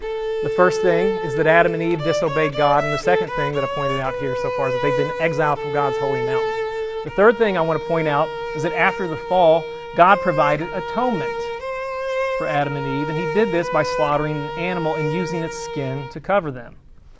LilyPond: \new Staff \with { instrumentName = "violin" } { \time 4/4 \tempo 4 = 119 a'1 | d''8 cis''8 d''8 e''8 a'8 b'8 cis''4 | b'2. a'4~ | a'2 ais'2~ |
ais'1 | c''4 ais'2 c''4~ | c''4 ais'2 b'4 | ais'1 | }